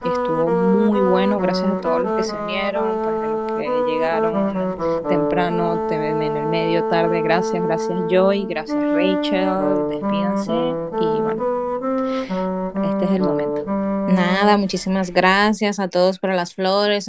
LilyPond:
\new Staff \with { instrumentName = "bassoon" } { \time 4/4 \tempo 4 = 132 b4 ais4 b4 fis4 | b8 a8 gis4 a2 | b4 a8 g8 fis8 e8 d4 | a1~ |
a2. d'4~ | d'4 d4 g4 e4 | a4 b4 c'4 fis4 | g4 d4 g2 | }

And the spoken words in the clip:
Estuvo muy bueno. Gracias a todos los que se unieron, pues a los que llegaron temprano, en el medio, tarde. Gracias, gracias Joy, gracias Rachel. Despídanse y bueno, este es el momento. Nada, muchísimas gracias a todos por las flores.